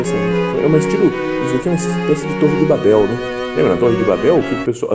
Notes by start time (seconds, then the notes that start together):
0.00 F3 C#4 G#4 C#5
0.29 B4
0.56 F#3 F#4 A#4
1.10 D#3 D#4 B4
1.63 F3 C#4 G#4
2.20 F#3 F#4 A#4
2.74 B3 D#5
3.80 F#3 A#3 C#5
4.08 G#3 B3 D#5
4.37 A#3 C#4 E5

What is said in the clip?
assim. É um estilo, isso daqui é uma espécie de torre de Babel, né? Lembra na torre de Babel que o pessoal